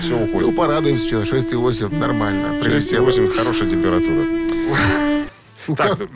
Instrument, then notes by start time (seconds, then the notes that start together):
viola
0.02 E4
1.89 D4
2.86 F#4
3.34 E4
4.77 D4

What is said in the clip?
все Ну, уходит. порадуемся, что 6,8 нормально. прилетело. 6,8 хорошая температура. Так,